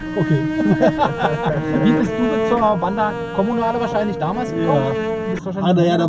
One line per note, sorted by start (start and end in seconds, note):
0.00 1.01 D#4
1.01 1.52 A#3
1.53 2.04 D#3
2.05 2.56 A3
2.60 4.33 A#3
4.33 5.36 A3